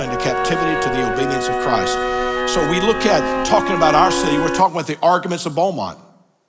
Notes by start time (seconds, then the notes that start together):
0.00 A#3 F#4 C#5 F#5
1.15 B3 D#5
2.33 G#5
2.92 C4
3.46 C#4 F4 C#5
4.05 B4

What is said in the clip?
into captivity to the obedience of Christ. So we look at talking about our city, we're talking about the arguments of Beaumont.